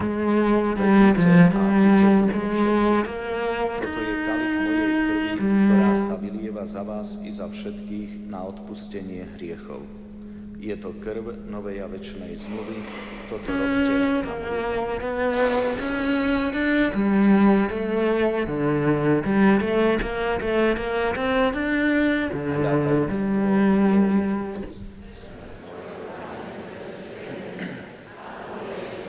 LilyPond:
\new Staff \with { instrumentName = "cello" } { \time 4/4 \tempo 4 = 78 gis4 g8 f8 g4 gis4 | ais4 dis'2 g4 | gis1~ | gis1~ |
gis4. cis'4 ais4 b8~ | b8 cis'4 d'8 g4 a4 | d4 g8 a8 ais8 a8 ais8 c'8 | d'4 d4 g2 | }